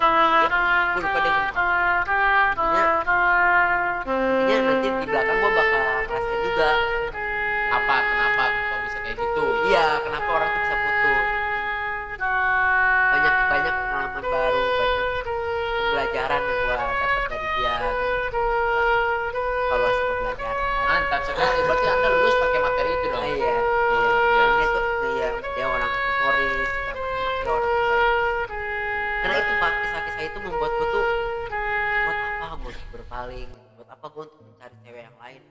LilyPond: \new Staff \with { instrumentName = "oboe" } { \time 4/4 \tempo 4 = 59 e'8 f'8 g'8 f'8 g'8 e'8 f'4 | c'4 a'4 ais'4 gis'4~ | gis'4 ais'4 gis'2 | fis'2 b'4 ais'4 |
b'8 cis''8 dis''8 b'8 ais'4 b'4 | cis''4 b'2 ais'4~ | ais'4 cis''4. c''8 ais'4 | gis'2 ais'4 gis'4 | }